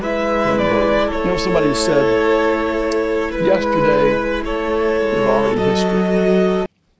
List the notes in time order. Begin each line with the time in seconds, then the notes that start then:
0.00 G#3 E4 B4 E5
0.58 D5
1.07 A4 C#5
1.13 A3
3.31 G#3 B4
4.44 A3 A4 C#5
5.00 G#3
5.55 F#3 F#4 D#5